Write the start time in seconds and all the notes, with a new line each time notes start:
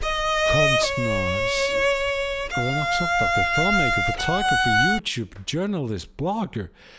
0.02 D#5
0.83 C#5
2.50 F5
4.18 F#5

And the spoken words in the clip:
kunstner the filmmaker, photographer, YouTube, journalist, blogger,